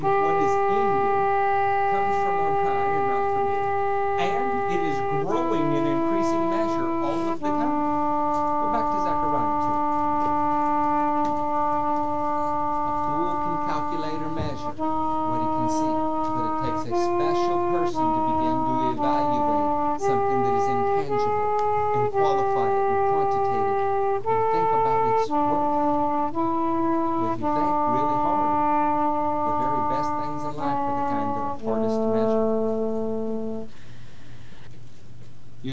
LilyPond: \new Staff \with { instrumentName = "saxophone" } { \time 4/4 \tempo 4 = 57 g'1~ | g'4 e'2 d'4~ | d'1~ | d'2 dis'2 |
f'4 dis'4 d'4 g'4 | gis'4 g'2 a'4 | d'4 e'4 d'2~ | d'4 cis'4 a2 | }